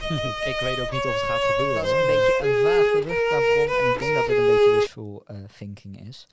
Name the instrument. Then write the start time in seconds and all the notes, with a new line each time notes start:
violin
0.00 D#5
0.91 C#5
1.83 C5
2.41 G#4
3.08 A#4
3.67 B4
4.00 A#4
4.28 G#4